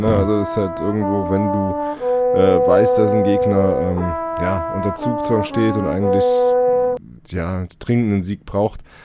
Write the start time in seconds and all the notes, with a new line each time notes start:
0.00 E4
0.98 D4
1.97 B3
3.98 E4
4.99 D4
5.48 C#4
5.98 B3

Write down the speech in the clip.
Ne? Mhm. Also das ist halt irgendwo, wenn du äh, weißt, dass ein Gegner ähm, ja, unter Zugzwang steht und eigentlich ja, dringend einen Sieg braucht,